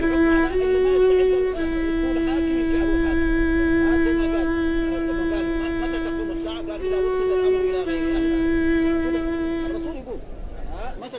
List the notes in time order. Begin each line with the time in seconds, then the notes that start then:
0.00 E4
0.50 F#4
1.56 E4
6.79 F#4
7.85 E4